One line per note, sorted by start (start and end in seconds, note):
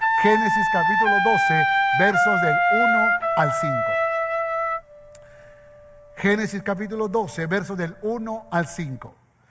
0.00 1.05 A5
1.05 2.12 G5
2.12 3.19 F5
3.21 4.81 E5
4.81 9.08 D5